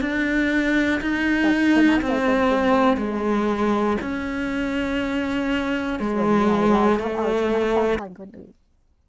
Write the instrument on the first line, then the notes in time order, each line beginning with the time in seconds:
cello
0.00 D4
1.00 D#4
2.01 C4
2.97 G#3
4.00 C#4
5.99 G#3
6.99 A3